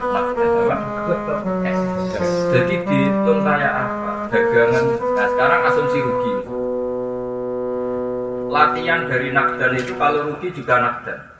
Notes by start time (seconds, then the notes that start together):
0.00 B3
0.35 A#3
0.73 G#3
1.43 F#3
2.17 F3
2.84 G3
3.58 G#3
4.30 A#3
4.98 B3
6.44 B2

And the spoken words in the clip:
Nakdan apa? Cash. Jadi dihitung kayak apa? Dagangan. Nah sekarang asumsi rugi. Latihan dari nakdan itu kalau rugi juga nakdan.